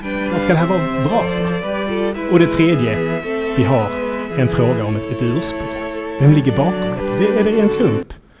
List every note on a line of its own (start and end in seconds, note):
0.00 0.53 G3
0.00 0.56 D4
0.00 0.55 B4
0.00 0.28 G5
0.31 0.56 F5
0.53 1.06 C3
0.53 1.09 C4
0.53 1.61 C5
0.53 1.10 E5
1.09 1.62 F3
1.09 1.63 A4
1.09 2.14 D5
1.61 2.16 G3
1.61 1.87 G4
1.61 1.87 B4
1.87 2.14 F4
1.87 2.14 A4
2.14 2.69 G#3
2.14 2.68 E4
2.14 2.68 B4
2.14 4.81 E5
2.68 3.23 E3
2.68 3.21 B3
2.68 3.22 G#4
3.22 3.76 A3
3.22 3.77 C4
3.22 3.75 A4
3.75 4.29 G#3
3.75 4.31 B3
3.75 4.28 B4
4.28 4.83 E3
4.28 6.43 E4
4.28 4.82 G#4
4.84 6.18 A3
4.84 6.96 A4
4.84 6.45 C#5
6.19 6.44 G3
6.43 6.97 F#3
6.43 7.77 D4
6.43 6.97 D5
6.96 7.51 G3
6.96 7.49 G4
6.96 7.50 B4
7.49 8.03 D3
7.49 8.02 F#4
7.49 8.03 A4
7.77 8.03 C4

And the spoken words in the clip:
vad, ska det här vara bra för? Och det tredje, vi har en fråga om ett, ett ursprung. Vem ligger bakom detta? Det, är det ren slump